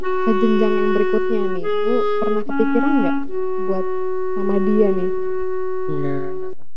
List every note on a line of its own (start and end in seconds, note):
0.00 1.60 F#4
1.60 2.42 G#4
2.45 3.25 C#4
3.25 6.53 F#4